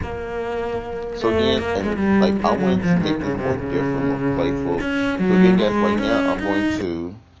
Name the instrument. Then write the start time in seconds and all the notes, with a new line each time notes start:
cello
0.02 A#3
1.20 A3
1.58 A#3
1.82 G#3
1.97 G3
2.42 G#3
2.59 F#3
2.83 F3
3.00 D#3
3.22 C#3
3.38 C3
3.58 C#3
4.80 C#4
5.19 F#3
5.58 G#3
5.98 C#4
6.39 D#4